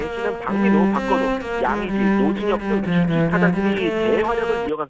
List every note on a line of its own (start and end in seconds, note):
0.00 0.47 A#3
0.48 0.95 G3
0.95 1.41 C4
1.41 1.64 A#3
1.66 1.88 G#3
1.88 2.35 G3
2.38 2.59 G#3
2.59 2.83 G3
2.85 3.08 F3
3.08 3.31 E3
3.31 3.53 F3
3.53 3.77 G3
3.78 4.25 A3
4.25 4.69 A#3